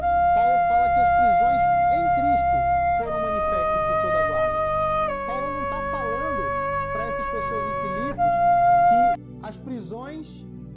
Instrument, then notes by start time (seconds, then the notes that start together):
flute
0.00 F5
3.05 D#5
5.08 C#5
8.17 F5